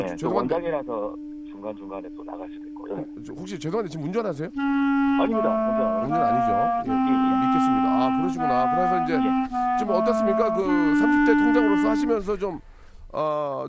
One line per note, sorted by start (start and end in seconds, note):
0.00 4.54 D4
4.54 5.30 C#4
5.30 6.06 A3
6.08 6.84 A#3
6.85 8.35 C4
8.35 9.09 B3
9.09 9.47 C4
9.50 9.85 B3
9.85 10.61 A3
10.64 12.16 D4